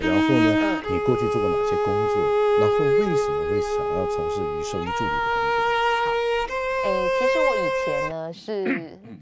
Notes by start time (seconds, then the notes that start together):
0.01 D#4
0.83 G#4
4.85 A#4
6.48 C5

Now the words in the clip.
然后呢，嗯，你过去做过哪些工作？然后为什么会想要从事于兽医助理的工作？好，哎，其实我以前呢是，